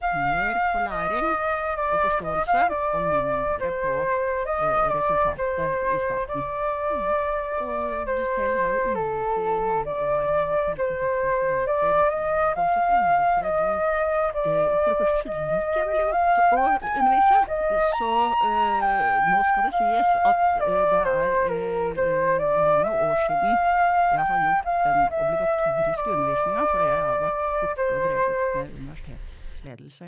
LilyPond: \new Staff \with { instrumentName = "flute" } { \time 4/4 \tempo 4 = 67 f''4 dis''4 d''8 dis''16 f''16 d''4 | c''4 dis''8 d''8 c''4 d''4~ | d''4 c''4 a'4 d''4 | c''4 d''8 dis''8 f''4 dis''4 |
d''4 dis''4 f''8 g''16 gis''16 g''8 dis''8 | ais''4 g''4 f''4 d''8 c''8 | ais'8 c''8 d''8 e''8 f''4 g''8 f''8 | e''4 d''2 c''4 | }